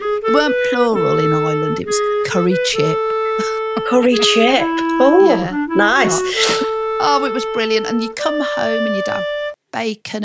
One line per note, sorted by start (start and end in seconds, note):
0.00 0.22 G#4
0.22 0.44 A4
0.45 0.90 B4
0.92 1.83 A4
1.84 2.29 G#4
2.30 2.49 A4
2.49 2.72 B4
2.73 4.09 A4
4.09 4.55 G#4
4.56 5.47 E4
5.48 5.67 D4
5.67 5.90 E4
5.92 6.33 F#4
6.33 8.15 A4
8.18 9.54 D5